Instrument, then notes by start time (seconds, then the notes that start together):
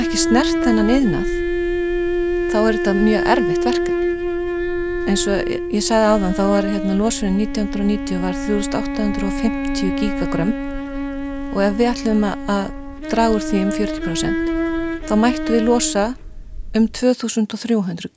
viola
0.00 E4
1.03 F4
6.00 D#4
7.02 C#4
13.01 D#4
14.00 E4
15.01 D#4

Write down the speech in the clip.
ekki snert þennan yðnað þá er þetta mjög erfitt verkefni. En svo ég, sagði á þann þá var hérna losunin 1990 var 3850 gigagram og ef við ætlum að dragur því um 40% þá mættu við losa um 2300